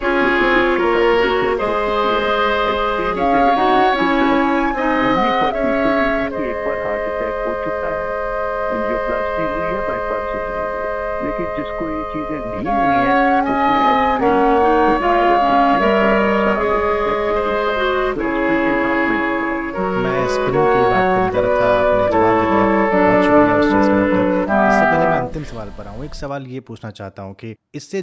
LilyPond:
<<
  \new Staff \with { instrumentName = "flute" } { \time 4/4 \tempo 4 = 76 cis''2 dis''2 | f''8 fis''8 gis''4. fis''8 e''4 | dis''1~ | dis''1 |
f''8 fis''8 gis''4 fis''4 f''4 | e''8 dis''2~ dis''8 cis''4~ | cis''2 fis''4 d''4 | cis''4 d''4 b'4 e''4 | }
  \new Staff \with { instrumentName = "oboe" } { \time 4/4 gis'4 ais'4 c''2 | cis''2 dis''4 cis''4 | c''1~ | c''1 |
cis''4 dis''4 cis''2~ | cis''2 c''4 gis'4~ | gis'4 ais'8 b'8 cis''4 b'4 | a'2. g'4 | }
  \new Staff \with { instrumentName = "clarinet" } { \time 4/4 f'4. fis'8 gis'2~ | gis'8 fis'8 e'4 dis'8 gis'4.~ | gis'1~ | gis'1~ |
gis'2 cis'8 dis'8 f'8 cis'8 | ais'4 gis'4. fis'8 e'4~ | e'4 fis'2. | e'4 d'2 b4 | }
  \new Staff \with { instrumentName = "bassoon" } { \time 4/4 cis'8 c'8 ais4 gis2 | cis'8 dis'8 cis'4 c'4 cis'4 | gis1~ | gis1 |
cis'4. c'8 ais4 gis4 | g4 gis2 cis4~ | cis4 fis8 gis8 ais8 fis8 b4 | a8 g8 fis8 d8 g8 fis8 g8 e8 | }
>>